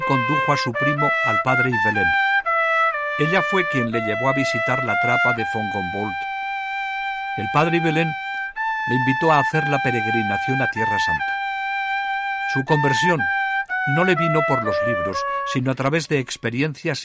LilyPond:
\new Staff \with { instrumentName = "trumpet" } { \time 4/4 \tempo 4 = 123 c''4. d''8 e''4 f''8 a''8 | g''4 e''4 d''2 | e''2 f''4 g''4~ | g''1~ |
g''4. a''2 g''8~ | g''2 a''4 g''4~ | g''2 a''4 g''4 | fis''4 e''4 d''4 cis''4 | }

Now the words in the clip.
condujo a su primo al padre Yvelin. Ella fue quien le llevó a visitar la trapa de Fongombolt. El padre Yvelin le invitó a hacer la peregrinación a Tierra Santa. Su conversión no le vino por los libros, sino a través de experiencias